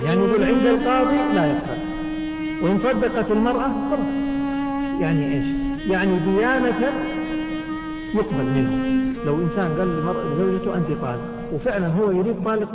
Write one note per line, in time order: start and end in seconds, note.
0.00 0.37 A#3
0.37 0.78 C4
0.78 1.62 D4
1.65 3.30 D#4
3.30 5.78 C#4
5.78 8.28 D#4
8.30 9.14 C4
9.15 11.65 A#3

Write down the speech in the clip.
يعني يقول عند القاضي لا يقبل. وإن صدقت المرأة خلاص يعني إيش؟ يعني ديانة يقبل منه لو إنسان قال لمرأة زوجته أنت طالق وفعلا هو يريد طالق